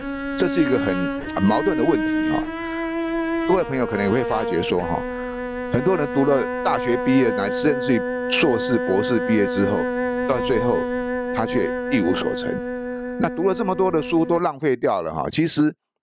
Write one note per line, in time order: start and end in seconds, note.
0.00 1.20 C#4
1.24 2.44 D#4
2.44 3.58 E4
3.58 4.78 A#3
4.82 14.39 B3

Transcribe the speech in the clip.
这是一个很很矛盾的问题哈。各位朋友可能也会发觉说哈，很多人读了大学毕业，乃甚至于硕士、博士毕业之后，到最后他却一无所成。那读了这么多的书都浪费掉了哈，其实。